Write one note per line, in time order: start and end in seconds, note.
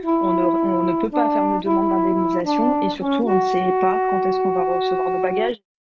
0.00 1.07 E4
1.09 1.62 D4
1.62 2.42 E4
2.42 2.95 D4
2.98 3.23 C#4
3.23 5.51 F#4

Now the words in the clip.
on ne, on ne peut pas faire nos demandes d'indemnisation et surtout on ne sait pas quand est-ce qu'on va recevoir nos bagages.